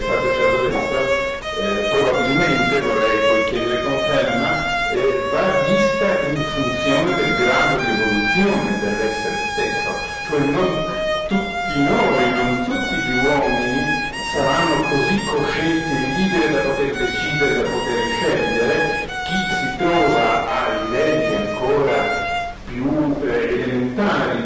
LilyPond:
\new Staff \with { instrumentName = "violin" } { \time 4/4 \tempo 4 = 85 c''4 cis''4 dis''4 f''4 | cis''4 dis''4 f''4 cis''4~ | cis''4 dis''4 f''4 g''4 | gis''2. dis''4 |
f''2 fis''4 gis''4 | ais''4 gis''8 ais''16 gis''2~ gis''16 | fis''4 ais''4 gis''4 fis''4 | f''4 dis''2 f''4 | }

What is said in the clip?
stato Lorenzo, eh, probabilmente, vorrei poi chiedere conferma, eh, va vista in funzione del grado di evoluzione dell'essere stesso. Cioè non tutti noi, non tutti gli uomini saranno così coscienti e liberi da poter decidere, da poter scegliere, chi si trova a livelli ancora più eh, elementari